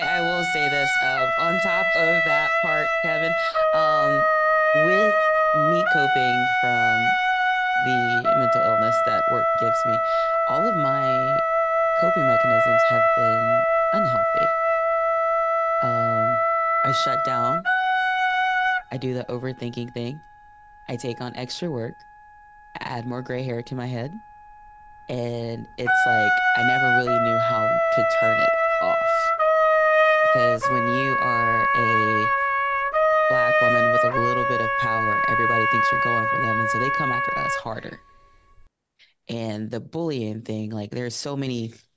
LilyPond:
\new Staff \with { instrumentName = "trumpet" } { \time 4/4 \tempo 4 = 51 fis''4 e''2 dis''4~ | dis''4 fis''2 e''4~ | e''1~ | e''2. fis''4 |
gis''1~ | gis''2 fis''4 e''4~ | e''4 dis''4 cis''2 | dis''4 cis''2. | }